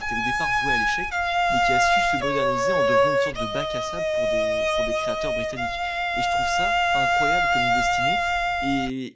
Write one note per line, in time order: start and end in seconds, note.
0.00 1.11 G#5
1.11 2.21 F5
2.21 3.32 C#5
3.35 5.56 D#5
5.56 8.89 F5